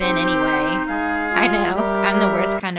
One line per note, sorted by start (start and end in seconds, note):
0.00 0.87 C4
0.00 1.31 D#4
0.00 0.86 G4
0.00 0.86 C5
0.86 1.75 G#3
0.86 1.75 G#4
0.86 1.73 F5
1.31 1.74 F4
1.74 2.60 G3
1.74 2.60 G4
1.74 2.60 A#4
1.74 2.60 E5